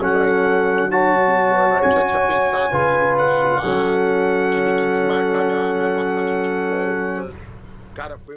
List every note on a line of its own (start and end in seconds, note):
0.00 1.82 F#3
0.00 0.91 C#4
0.00 0.90 A4
0.00 0.91 F#5
0.90 2.71 F#4
0.90 2.70 C#5
0.90 1.81 A5
1.82 2.71 C#4
1.82 3.17 G#5
2.70 3.62 C#3
2.70 3.62 F4
2.70 3.61 B4
3.17 7.26 F#5
3.63 7.28 F#3
3.63 7.27 C#4
3.63 7.26 A4